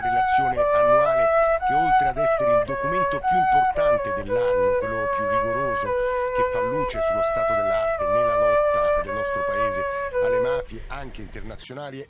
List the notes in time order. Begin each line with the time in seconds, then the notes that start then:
0.00 F#5
0.55 D5
1.05 E5
1.59 F#5
2.16 E5
2.37 D5
2.67 C#5
3.20 F#5
3.74 D5
3.96 C#5
4.28 B4
4.81 C#5
5.85 B4
6.93 E5
7.97 D5
9.06 C#5
10.11 B4